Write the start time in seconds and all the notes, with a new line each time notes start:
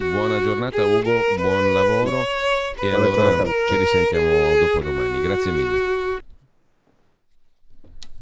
0.00 F#4
0.72 G#4
1.04 A#4
1.37 B4
2.05 C#5
2.77 B4
3.45 A#4
4.13 G#4
4.82 F#4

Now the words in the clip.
Buona giornata, Ugo. Buon lavoro. E Buona allora giornata. ci risentiamo dopodomani. Grazie mille.